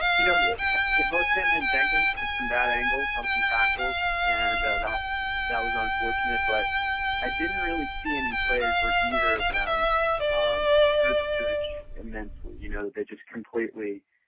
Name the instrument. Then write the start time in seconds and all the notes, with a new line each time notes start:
violin
0.00 F5
0.58 G5
1.12 G#5
1.60 G5
2.16 G#5
3.22 G5
3.78 F5
4.86 G5
8.05 A5
8.31 G5
8.60 F5
9.11 E5
9.38 F5
9.53 G5
9.66 E5
10.19 D5